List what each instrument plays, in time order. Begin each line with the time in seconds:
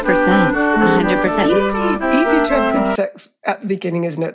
0.00 bassoon B3, clarinet D4, oboe G4, flute B4
0.28 bassoon C4
0.52 bassoon D4, oboe F#4, flute A4
0.78 bassoon C4
1.01 bassoon B3, oboe G4, flute D5
1.25 bassoon A3, oboe A4
1.48 bassoon G3, clarinet G4, oboe B4
1.72 clarinet F4, oboe A4
1.97 bassoon C4, clarinet E4, oboe G4, flute E5
2.23 bassoon A#3, clarinet D4
2.48 bassoon A3, clarinet C4, oboe C5
2.73 bassoon G3, oboe A#4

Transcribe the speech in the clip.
100%. Mm. Easy, easy to have good sex at the beginning, isn't it?